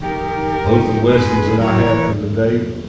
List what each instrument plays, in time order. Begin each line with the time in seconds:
0.00 cello D#3, viola D#4, flute G4, violin A#4
1.05 cello G#3, flute G#4, violin B4
1.59 cello F#3, viola E4, flute A#4, violin C#5
1.89 cello E3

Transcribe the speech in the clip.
Both the lessons that I have for the day,